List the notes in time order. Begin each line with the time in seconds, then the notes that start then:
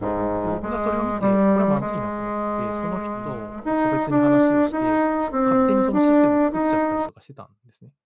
0.01 G#2
0.62 G#3
1.20 G3
1.80 G#3
3.65 D#4
4.09 D4
4.71 D#4
5.31 C4
5.91 D4
6.52 D#4